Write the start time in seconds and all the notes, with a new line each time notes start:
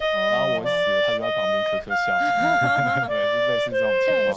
0.00 D#5
0.63 D5
1.20 D#5
1.88 F5
3.08 D5
3.71 C5